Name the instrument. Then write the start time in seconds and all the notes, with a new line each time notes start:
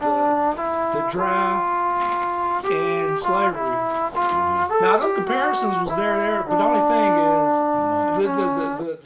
trombone
0.00 D4
0.56 E4
1.19 F4
2.63 G4
3.23 F4
3.53 E4
4.14 F4
4.69 A4
5.01 G4
5.28 F#4
5.88 E4
6.47 D4
8.23 C#4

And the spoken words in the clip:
the the draft and slavery. Mm-hmm. Now them comparisons was there there, but the only thing is Money. the the, the, the